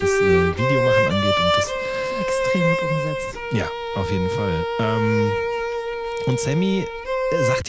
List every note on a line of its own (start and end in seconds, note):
0.00 0.54 G4
0.57 1.10 C5
1.10 1.65 D5
1.66 3.33 C5
3.34 7.05 A#4
7.05 7.60 C5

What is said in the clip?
das äh, Videomachen angeht. Und das extrem gut umgesetzt. Ja, auf jeden Fall. Ähm, und Sammy äh, sagt